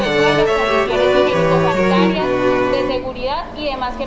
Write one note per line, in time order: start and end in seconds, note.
0.00 0.47 D3
0.00 0.67 A4
0.00 0.46 D5
0.00 0.43 F#5
0.45 0.86 A3
0.45 0.88 C#5
0.45 0.88 E5
0.67 0.88 G4
0.86 1.29 B3
0.86 1.31 F#4
0.86 1.73 B4
0.86 1.32 D5
1.31 1.73 E3
1.31 1.73 G4
1.31 2.18 C#5
1.73 2.16 F#3
1.73 1.95 F#4
1.73 2.16 A#4
1.96 2.17 E4
2.16 3.03 B2
2.16 3.06 D4
2.16 3.01 F#4
2.16 3.06 B4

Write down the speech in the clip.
de suelo, condiciones higiénico-sanitarias, de seguridad y demás que